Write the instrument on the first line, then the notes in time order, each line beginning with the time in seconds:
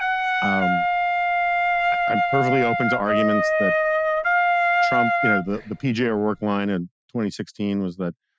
trumpet
0.00 F#5
0.61 F5
3.06 D#5
4.23 F5